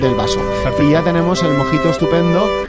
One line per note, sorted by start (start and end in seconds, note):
0.00 1.31 G3
0.00 2.66 G4
0.00 1.33 B4
0.00 1.34 D5
1.31 1.98 C4
1.31 1.99 C5
1.31 1.98 E5
1.98 2.66 G3
1.98 2.66 B4
1.98 2.65 D5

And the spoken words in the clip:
del vaso. Perfecto. Y ya tenemos el mojito estupendo